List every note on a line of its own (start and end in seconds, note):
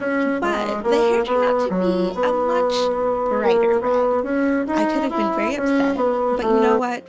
0.00 0.40 C#4
0.43 0.83 G#3
0.83 1.25 A#3
1.26 1.68 B3
1.69 2.12 F#3
2.14 3.42 B3
3.42 3.80 A#3
3.80 4.23 B3
4.23 4.65 C#4
4.67 5.09 D#4
5.09 5.52 E4
5.56 5.95 C#4
5.95 6.38 B3
6.41 6.79 A3